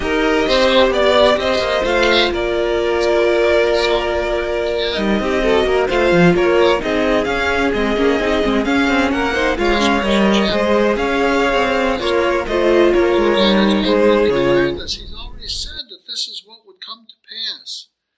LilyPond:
<<
  \new Staff \with { instrumentName = "violin" } { \time 4/4 \tempo 4 = 130 dis''2 d''4 dis''4 | f''4 d''2.~ | d''2~ d''8. dis''4~ dis''16~ | dis''8. f''4 cis''4 dis''4 f''16~ |
f''8. dis''2 f''4 fis''16~ | fis''8. f''4 dis''2 f''16~ | f''2 cis''4 dis''4 | cis''2 c''4 cis''4 | }
  \new Staff \with { instrumentName = "violin" } { \time 4/4 ais'4 c''4 d''4 c''4~ | c''4 ais'2.~ | ais'2.~ ais'16 g'8 a'16~ | a'16 ais'8 c''4 ais'4 gis'4~ gis'16~ |
gis'2.~ gis'8. ais'16~ | ais'16 c''8 cis''2 c''4 cis''16~ | cis''2 f'4 c''4 | ais'2 gis'2 | }
  \new Staff \with { instrumentName = "viola" } { \time 4/4 g'1 | f'1~ | f'2~ f'8. dis'4 fis'16~ | fis'8. f'2 dis'4 cis'16~ |
cis'8. c'8 cis'8 dis'8 c'8 cis'4~ cis'16~ | cis'16 dis'8 f'8 cis'8 ais'4 gis'4~ gis'16~ | gis'2 ais'4 f'4~ | f'4 dis'2 f'4 | }
  \new Staff \with { instrumentName = "cello" } { \time 4/4 dis'4 c'4 b4 c'8 ais8 | a4 ais2.~ | ais2~ ais8. g8 c'8.~ | c'16 ais8 a8 f8 ais4 c'4 cis'16~ |
cis'8. gis8 ais8 c'8 gis8 cis'8 c'8 ais16~ | ais8. gis4 g4 gis4 cis'16~ | cis'4 c'4 ais4 a4 | ais8 gis8 g4 gis4 cis4 | }
>>